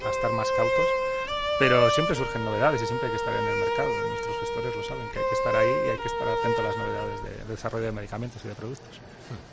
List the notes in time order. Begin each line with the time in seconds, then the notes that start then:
0.00 C5
1.27 D5
2.13 A#4
5.15 C5
5.97 A#4